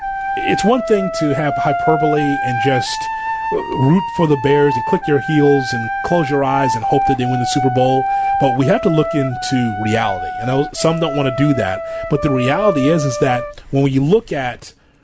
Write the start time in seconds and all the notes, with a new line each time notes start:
0.00 G5
0.72 E5
1.44 F5
2.15 G5
2.84 A5
3.57 A#5
4.28 A5
5.00 G5
6.44 A5
6.81 G5
7.18 F#5
7.87 G5
8.59 E5
9.29 F#5
10.74 E5
12.13 D5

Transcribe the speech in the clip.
it's one thing to have hyperbole and just root for the Bears and click your heels and close your eyes and hope that they win the Super Bowl. But we have to look into reality. I know some don't want to do that, but the reality is is that when you look at